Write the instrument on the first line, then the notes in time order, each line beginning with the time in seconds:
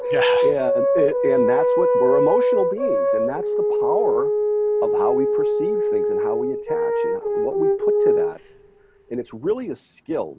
horn
0.00 B4
0.57 C#5
1.10 B4
2.77 C#5
3.33 G#4
6.66 A#4
7.22 G#4
7.51 G4
7.78 G#4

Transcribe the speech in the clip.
Yeah. And, and that's what we're emotional beings. And that's the power of how we perceive things and how we attach and what we put to that. And it's really a skill.